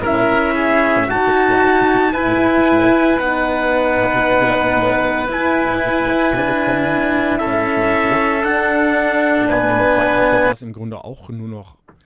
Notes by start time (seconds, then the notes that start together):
0.00 C#4 E4 A#4 E5
0.54 G#4
1.07 D#4 F#4 A5
2.12 E4 B4 G#5
3.18 B3 D#4 F#5
5.27 E4 G#5
6.34 D4
7.38 C#4 A4 E5
8.43 D4 F#5
9.49 B3 B4 G#5